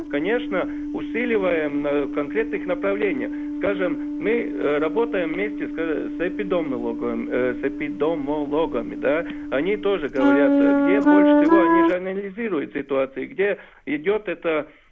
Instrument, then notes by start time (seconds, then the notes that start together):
saxophone
0.00 D4
10.15 C#4
11.03 D4
11.47 E4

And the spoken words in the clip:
конечно, усиливаем на конкретных направлениях. Скажем, мы э, работаем вместе с, эпидемиологами, э, с эпидемиологами, да, они тоже говорят, где больше всего, они же анализируют ситуации, где идет это,